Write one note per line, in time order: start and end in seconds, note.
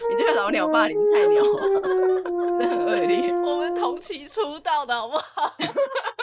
0.00 0.45 A#4
0.48 0.91 D#4
0.91 1.58 G#4
1.61 1.81 G4
1.81 2.23 F#4
2.23 4.02 F4